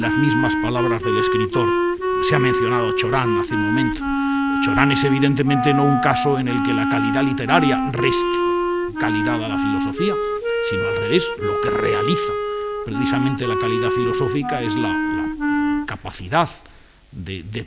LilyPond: \new Staff \with { instrumentName = "clarinet" } { \time 4/4 \tempo 4 = 121 dis'4. f'8 fis'4 f'4 | fis'2~ fis'8 f'8 dis'4 | cis'2. b4~ | b4 cis'2 c'4 |
f'2 dis'4 cis'4 | gis'4 ais'2 gis'4~ | gis'2 cis'4 fis'4~ | fis'4 b8 dis'4. d'4 | }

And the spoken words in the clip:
las mismas palabras del escritor. Se ha mencionado Chorán hace un momento. Chorán es evidentemente no un caso en el que la calidad literaria reste calidad a la filosofía, sino al revés, lo que realiza precisamente la calidad filosófica es la, capacidad de,